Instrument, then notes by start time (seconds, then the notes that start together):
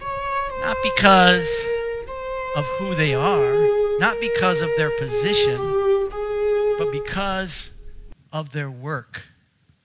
viola
0.00 C#5
0.49 C5
1.04 A#4
2.07 C5
3.06 G#4
4.07 A#4
5.08 G#4
5.57 G4
6.11 G#4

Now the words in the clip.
not because of who they are, not because of their position, but because of their work.